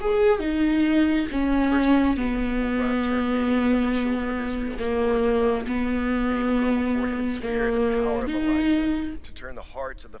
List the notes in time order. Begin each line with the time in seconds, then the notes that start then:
0.00 G#4
0.40 D#4
1.31 C#4
2.16 B3
4.79 A#3
5.67 B3
7.42 A#3
8.26 D#4